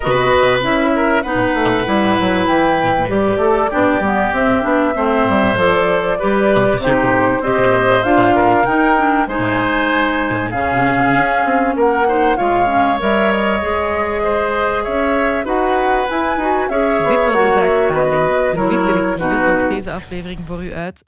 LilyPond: <<
  \new Staff \with { instrumentName = "flute" } { \time 4/4 \tempo 4 = 97 dis''4 e''4 fis''2 | g''4 d''2 e''4~ | e''4 d''2 c''4 | dis''4 f''4 g''4 gis''4~ |
gis''4 f''2 fis''4 | f''4 e''8 dis''2~ dis''8 | e''4 fis''4 gis''4 e''4 | fis''8 e''8 dis''4 cis''4 b'4 | }
  \new Staff \with { instrumentName = "oboe" } { \time 4/4 b'4. ais'8 b'2~ | b'4. a'8 g'2 | c''2 b'4 g'4 | c''4. ais'4. c''4~ |
c''4 gis'2 ais'8 c''8 | cis''2. c''4 | cis''4 b'2 cis''4~ | cis''4 b'4 ais'4 fis'4 | }
  \new Staff \with { instrumentName = "clarinet" } { \time 4/4 fis'4 e'4 dis'4 e'4~ | e'4 g'4 d'8 b8 c'8 d'8 | c'4 a'4 g'4 dis'4 | g'4 f'4 dis'8 d'8 dis'4~ |
dis'4 cis'2~ cis'8 dis'8 | f'8 cis'8 ais'4 gis'2~ | gis'4 fis'4 e'8 fis'8 gis'4 | fis'2 e'4 dis'4 | }
  \new Staff \with { instrumentName = "bassoon" } { \time 4/4 b4 cis'4 b8 a8 g8 fis8 | e4 g8 a8 b8 g8 c'8 b8 | a8 g8 f4 g4 c4 | c'4 d'4 dis'4 gis4~ |
gis4 cis4 cis'8 c'8 ais4 | gis4 g4 gis2 | cis'4 dis'4 e'8 dis'8 cis'8 b8 | ais4 b4 fis4 b,4 | }
>>